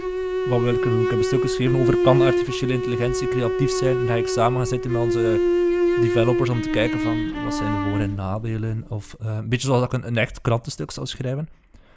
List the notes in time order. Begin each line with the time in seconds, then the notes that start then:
0.00 F#4
1.65 F4
2.46 F#4
4.88 F4
6.51 D#4
7.33 D4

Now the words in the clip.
wat wil ik doen. Ik heb stukken geschreven over kan artificiële intelligentie creatief zijn. En dan ga ik samen gaan zitten met onze developers om te kijken van wat zijn de voor- en nadelen. Of eh, een beetje zoals ik een, een echt krantenstuk zou schrijven.